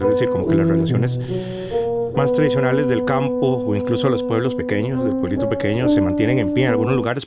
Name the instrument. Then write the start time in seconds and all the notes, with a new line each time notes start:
tuba
0.00 B3
0.45 E3
0.88 B2
1.28 F#3
1.70 A#3
2.14 B3
4.91 C4
5.36 C#4
5.82 D4
6.66 B3